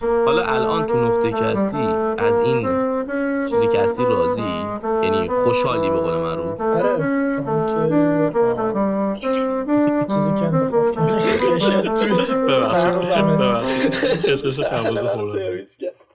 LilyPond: \new Staff \with { instrumentName = "bassoon" } { \time 4/4 \tempo 4 = 137 ais4 a4 ais4 a8 g8 | a4 ais4 c'4 cis'4 | ais4 b4 gis4 a4 | b4 e2 a8 b8 |
cis'4 a4 d'4 ais8 a8 | g4 c'4 d'4 g4 | c'8 ais8 a4 b8 g8 a8 b8 | c'4 f4 g4 c4 | }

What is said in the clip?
حالا الان تو نقطه که هستی از این چیزی که هستی راضی؟ یعنی خوشحالی به قول معروف؟ آره چون که چیزی که انتخاب کردم خشت تو ببخشید. ببخشید.